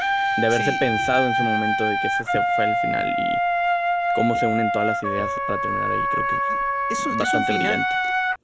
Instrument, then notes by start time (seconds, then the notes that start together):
trumpet
0.00 G5
2.26 F5
5.03 C#5
7.23 F#5